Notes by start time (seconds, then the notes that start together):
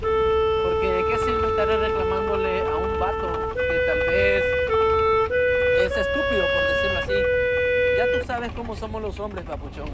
0.02 A4
3.55 B4
4.68 A4
5.29 B4
5.89 C#5
7.07 B4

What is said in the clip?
Porque de qué sirve estar reclamándole a un vato que tal vez es estúpido, por decirlo así. Ya tú sabes cómo somos los hombres, papuchón.